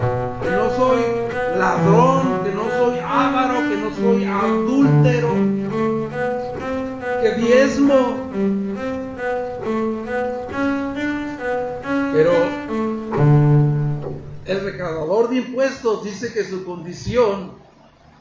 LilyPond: \new Staff \with { instrumentName = "double bass" } { \time 4/4 \tempo 4 = 137 b,4 b4 ais4 b4 | e4 fis4 b4 cis'4 | d'4 g4 a4 d4 | g4 a4 b4 c'4 |
b4 a4 c'4 g4 | c'4 b4 a4 b4 | cis'4 d'4 b4 cis'4 | d'4 a4 d2 | }